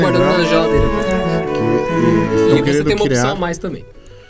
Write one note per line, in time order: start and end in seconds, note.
0.00 1.87 A3
0.00 0.84 A3
0.00 1.04 E4
0.00 0.41 C#5
0.41 0.62 D5
0.63 1.45 C#5
0.84 1.05 G#3
1.05 1.23 F#3
1.05 1.87 F#4
1.23 1.44 E3
1.44 1.85 D3
1.44 2.28 B4
1.87 2.26 E3
1.87 2.24 G#3
1.87 2.70 E4
2.24 2.67 A2
2.24 2.66 C#4
2.24 2.70 A4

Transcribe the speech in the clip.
guardando lembrar na geladeira aqui as outras. que e, estão e você querendo tem uma criar... opção a mais também.